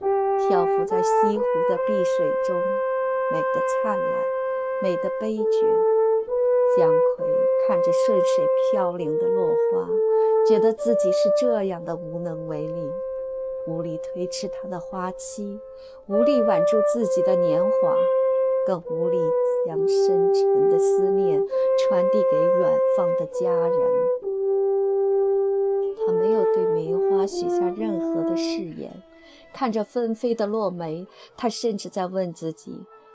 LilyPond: \new Staff \with { instrumentName = "horn" } { \time 4/4 \tempo 4 = 67 g'4 a'8 b'8 c''2~ | c''2 a'4 b'4 | c''2 ais'4 a'4 | d''4 c''2.~ |
c''2 d''4 c''4~ | c''4 b'4 g'2 | c''2 b'4 g'4~ | g'4 a'4 g'8 f'8 e'4 | }